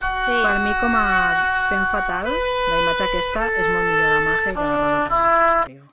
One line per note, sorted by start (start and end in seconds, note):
0.01 2.24 F#4
2.24 3.37 B4
3.40 4.53 A4
4.55 5.09 D4
5.09 5.66 E4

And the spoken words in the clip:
sí. per mi com a fem fatal, la imatge aquesta és molt millor la Maja que la Rosa Peral. sapigueu.